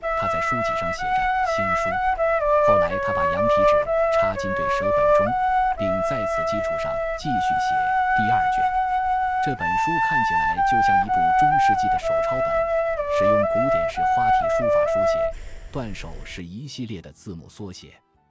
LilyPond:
\new Staff \with { instrumentName = "flute" } { \time 4/4 \tempo 4 = 125 e''2 fis''4 e''4 | fis''8 e''8 d''4 cis''4 d''4 | e''4 cis''4 d''4 fis''4 | e''2. fis''4~ |
fis''1 | a''2 g''4 fis''4 | g''8 fis''8 e''2 d''4 | e''4 fis''4 e''8 d''8 e''4 | }